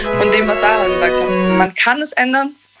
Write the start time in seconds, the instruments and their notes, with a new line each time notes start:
0.00 cello G#3, viola G#4, violin B4 E5
0.42 cello A#3, viola F#4, violin C#5
0.87 cello B3, violin D#5
1.09 violin B4
1.27 cello F#3, violin C#5
1.46 viola E4, violin A#4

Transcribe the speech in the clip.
und dem, was Sarah gesagt hat. Man kann es ändern,